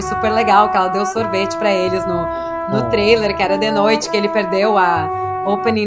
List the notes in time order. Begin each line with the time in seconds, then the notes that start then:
0.00 F#4
1.18 E4
3.45 D4
4.03 E4
4.61 F#4